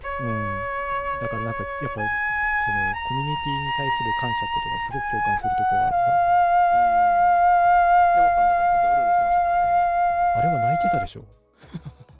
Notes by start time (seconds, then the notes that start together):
0.03 C#5
1.97 G#5
2.92 A#5
4.90 G#5
5.41 F#5
5.90 F5